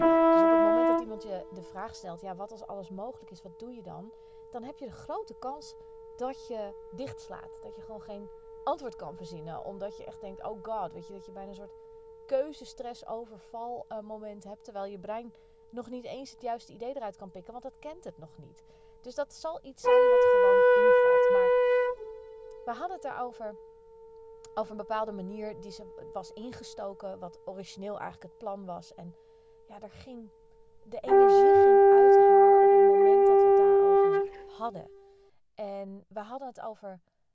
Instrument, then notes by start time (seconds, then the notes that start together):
horn
0.00 E4
1.06 A4
19.84 B4
21.96 A4
31.07 G4